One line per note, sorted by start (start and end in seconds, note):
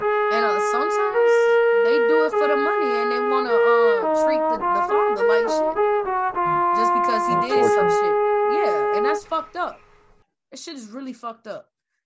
0.00 1.13 G#4
1.13 2.29 A#4
2.32 3.47 G#4
3.47 4.01 A#4
4.01 4.59 D#4
4.60 4.89 F4
4.89 5.17 G#4
5.18 5.47 A#4
5.47 5.75 D#4
5.75 6.04 G#4
6.04 6.33 F#4
6.34 7.49 F4
7.49 9.22 G#4